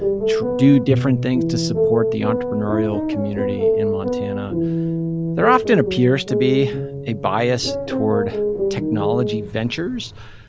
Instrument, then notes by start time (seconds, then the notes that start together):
tuba
0.00 G3
0.19 A3
0.41 B3
0.89 B2
1.34 E3
1.74 A3
2.21 B3
2.68 E4
2.93 D#4
3.12 C#4
3.37 B3
3.58 A3
4.03 B3
4.51 E3
5.40 A3
5.64 G#3
5.84 F#3
6.27 G#3
6.72 C#3
7.65 C#4
7.89 C4
8.10 A#3
8.31 G#3
8.57 G3
8.77 D#3
8.98 G#3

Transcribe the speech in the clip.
tr- do different things to support the entrepreneurial community in Montana. There often appears to be a bias toward technology ventures,